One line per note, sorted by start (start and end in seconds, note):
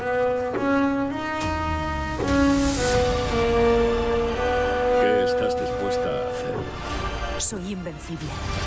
0.00 0.55 B3
0.56 1.10 C#4
1.10 2.19 D#4
2.22 2.75 C#4
2.75 3.28 B3
3.28 4.35 A#3
4.35 6.54 B3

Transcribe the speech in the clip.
¿Qué estás dispuesta a hacer? Soy invencible.